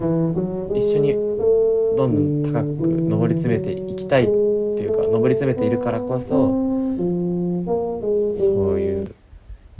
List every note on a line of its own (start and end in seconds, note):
0.00 0.34 E3
0.35 0.68 F#3
0.68 1.38 G#3
1.39 2.08 A3
2.08 2.77 D3
2.79 3.45 E3
3.45 4.14 F#3
4.20 4.86 G#3
4.86 5.56 A3
5.56 6.26 B3
6.30 6.97 C4
6.97 7.66 F3
7.66 8.01 A#3
8.01 8.36 G#3
8.38 9.06 G3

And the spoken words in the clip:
一緒にどんどん高く上り詰めていきたいっていうか上り詰めているからこそそういう